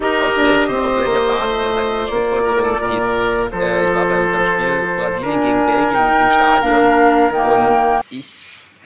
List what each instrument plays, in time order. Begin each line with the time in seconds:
0.00 bassoon D#4, clarinet G4, oboe A#4, flute D#5
0.36 bassoon D4
0.67 bassoon C4, oboe C5
1.05 bassoon A#3
1.39 bassoon A3, clarinet F4
2.06 bassoon A#3, flute D5
2.44 oboe A#4
2.63 oboe A4
2.80 bassoon A#2, oboe A#4
3.51 bassoon F3, oboe A4, flute C5
5.21 bassoon D4, oboe A#4, flute G#5
5.91 clarinet D#4, bassoon D#4, flute G5
6.61 bassoon A#3, clarinet D4, flute F5
7.30 bassoon D#3, clarinet A#3, flute G5